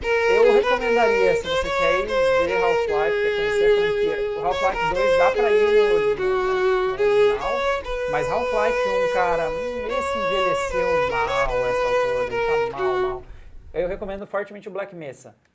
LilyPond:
\new Staff \with { instrumentName = "violin" } { \time 4/4 \tempo 4 = 146 ais'4 gis'8 b'8 ais'4. c''8 | cis''4 c''4 ais'4 gis'4~ | gis'2. cis''8 ais'8 | c''4 gis'2 fis'4~ |
fis'4 gis'4 cis''4 b'4~ | b'1 | cis''2 b'4 ais'8 cis''8 | b'2 ais'4 fis'4 | }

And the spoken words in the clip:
Eu recomendaria, se você quer ir ver Half-Life, quer conhecer a franquia, o Half-Life 2 dá para ir no, no, né, original, mas Half-Life 1, cara, hum, esse envelheceu mal essa altura, ele tá mal, mal. Eu recomendo fortemente o Black Mesa.